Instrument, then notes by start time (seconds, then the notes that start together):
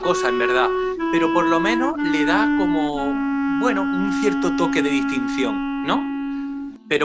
clarinet
0.00 F#4
0.95 E4
1.94 D4
2.93 C#4